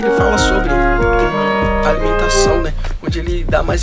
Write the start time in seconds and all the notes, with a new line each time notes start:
0.00 A#3 C#4 A#4 F#5
0.31 C4 D#4
0.65 C#4 F4 G#4 F5
0.96 A#3 C#5
1.30 G3 A#4 D#5
1.96 G#3 G#4 C5
2.29 G4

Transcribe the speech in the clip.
ele fala sobre um, alimentação, né? Onde ele dá mais